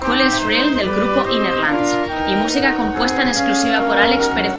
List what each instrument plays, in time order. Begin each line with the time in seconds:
0.00 bassoon C4, clarinet D#4, oboe G4, flute C5
0.40 bassoon G#3, oboe C5
0.81 bassoon G3, clarinet G4, oboe B4, flute D5
1.23 bassoon C4, oboe C5, flute D#5
1.65 bassoon D4, clarinet F4, oboe A#4, flute F5
2.07 bassoon D#4, clarinet D#4, flute G5
2.51 flute F#5
2.92 bassoon C4, oboe G#4
3.33 bassoon C#4, clarinet C#4, flute F5
3.74 bassoon A#3, oboe A#4
4.15 bassoon D#3, flute F#5
4.36 bassoon F#3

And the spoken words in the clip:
Coolest Real del grupo Innerlands y música compuesta en exclusiva por Alex Pérez